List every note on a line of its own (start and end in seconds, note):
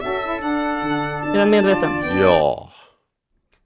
0.00 0.41 C#4
0.00 0.21 F#4
0.00 1.63 A4
0.00 0.40 E5
0.22 0.39 E4
0.39 1.60 D4
0.39 0.80 D4
0.39 1.22 F#5
0.80 1.21 D3
1.22 2.02 D4
1.22 2.01 A5
1.63 2.03 F4
1.63 2.42 D5
2.01 2.42 B3
2.01 2.42 D4
2.01 2.41 G5